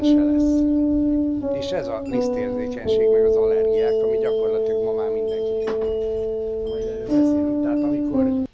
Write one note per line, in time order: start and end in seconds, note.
0.00 1.41 D4
1.41 2.11 C#4
2.11 2.81 B3
2.84 7.08 A3
7.08 8.12 D4
8.12 8.46 C4